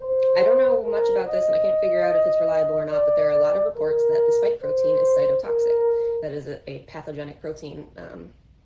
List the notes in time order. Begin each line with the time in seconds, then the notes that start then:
0.00 C5
0.83 A#4
1.25 D#5
2.90 D5
3.75 A#4
4.61 C5
5.45 A#4